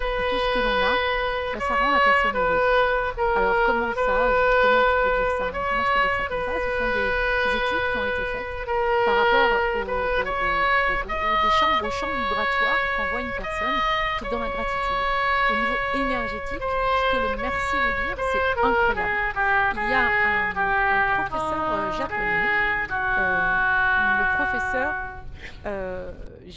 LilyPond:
\new Staff \with { instrumentName = "oboe" } { \time 4/4 \tempo 4 = 76 b'2 cis''4 b'4 | ais'4 b'2 cis''4 | b'2. ais'4~ | ais'8 b'8 cis''4 dis''4 cis''4~ |
cis''4 dis''4 cis''2~ | cis''4 c''4 cis''4 c''8 ais'8 | gis'8 g'8 gis'4 g'4 dis'4 | gis'4 fis'2. | }